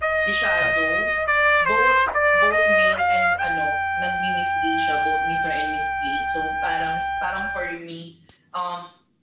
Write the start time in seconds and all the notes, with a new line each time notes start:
0.01 D#5
1.27 D5
1.65 C5
2.14 D5
2.51 D#5
2.98 F5
3.37 G5